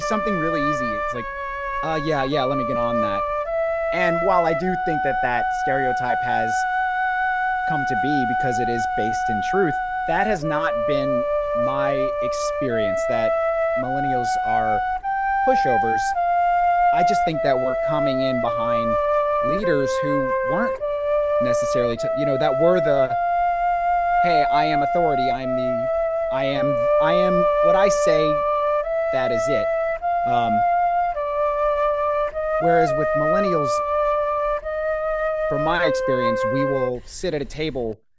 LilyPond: \new Staff \with { instrumentName = "flute" } { \time 4/4 \tempo 4 = 52 d''4 cis''4 d''4 e''4 | fis''1~ | fis''4 d''2 e''4 | fis''4 g''4 f''4 e''4 |
d''4 c''4 d''4 e''4 | f''2 e''4 d''4~ | d''4 e''4 f''4 d''4 | dis''16 f''16 dis''8 d''4 dis''4 c''4 | }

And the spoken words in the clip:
Something really easy. It's like, uh, yeah, yeah, let me get on that. And while I do think that that stereotype has come to be because it is based in truth, that has not been my experience that millennials are pushovers. I just think that we're coming in behind leaders who weren't necessarily, to, you know, that were the, hey, I am authority. I'm the, I am, I am what I say. That is it. Um, Whereas with millennials, from my experience, we will sit at a table